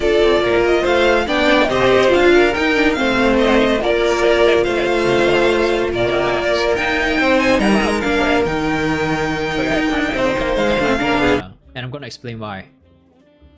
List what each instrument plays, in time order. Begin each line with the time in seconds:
0.00 cello D4, viola F4, violin A4 D5
0.23 cello C4
0.40 cello A#3, violin A#4
0.65 violin D#5
0.81 cello A3, violin C5 F5
1.26 cello B3, viola D4, violin D5 G5
1.68 cello C4, viola G4, violin C5 D#5
2.08 cello D4, viola F4, violin F5
2.33 violin A#4
2.54 viola D#4, cello D#4, violin G5
2.74 viola D4
2.92 viola C4, violin F5
2.98 cello A3, violin C5
3.38 violin D#5
3.81 cello A#3, viola F4, violin A#4 D5
4.63 cello A3, violin C5 F5
5.91 cello A#3, violin A#4 D5
6.75 viola D#4, cello D#4, violin G5
7.19 cello C4, violin C5
7.39 violin G#5
7.59 cello G3, violin A#4 A#5
7.82 cello G#3
8.01 cello A#3, viola D4, violin F5
8.45 cello D#3, viola D#4, violin G5
9.74 cello D#4
9.90 cello D4
10.13 cello C4, violin C5
10.38 cello A#3
10.56 cello G#3, violin F5
10.79 cello A3, viola D4
10.86 viola C4
10.99 cello A#3, viola D4, violin A#4
11.18 cello B3, violin G#4